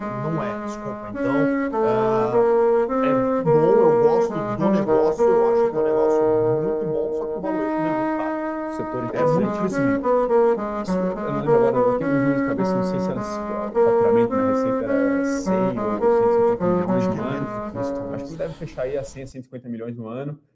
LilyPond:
\new Staff \with { instrumentName = "bassoon" } { \time 4/4 \tempo 4 = 105 gis2 cis'4 a4 | ais4 c'4 ais4. gis8 | g8 dis8 ais4 dis2~ | dis4 dis'2. |
b8 gis8 cis'8 b8 ais8 gis8 fis8 gis8 | ais8 b8 cis'4 fis4 gis4 | ais4 c'4 cis'4 fis8 gis8 | ais4 f8 fis8 gis4 cis4 | }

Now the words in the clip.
não é, desculpa. Então, uh, é bom, eu gosto do negócio, eu acho que é um negócio muito bom, só que o valuation vem ah, muito caro. Setor interessante. É muito crescimento. Eu não lembro agora, eu tenho alguns números de cabeça, não sei se elas, o faturamento, né, receita era 100 ou 150 milhões Acho no é ano. Menos do que isso, talvez. Acho que deve fechar aí a 100 a 150 milhões no ano